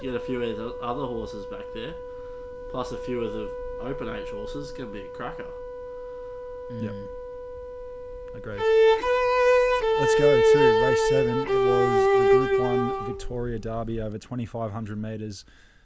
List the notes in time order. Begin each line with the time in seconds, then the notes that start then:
0.00 B4
8.58 A4
9.01 B4
9.81 A4
11.47 G4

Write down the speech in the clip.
You got a few of the other horses back there, plus a few of the open H horses. Going to be a cracker. Yep. Mm. Agreed. Let's go to race seven. It was the Group One Victoria Derby over 2,500 metres.